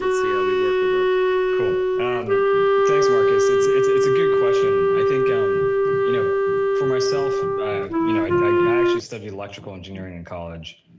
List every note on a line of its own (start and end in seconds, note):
0.00 2.24 F#4
2.26 7.89 G4
7.89 8.26 E4
8.26 9.00 F4